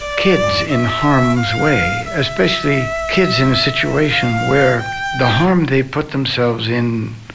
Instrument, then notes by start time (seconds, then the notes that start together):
violin
0.00 D5
0.68 E5
1.36 F5
2.05 E5
4.10 F5
4.78 G5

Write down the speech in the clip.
kids in harm's way, especially kids in a situation where the harm they put themselves in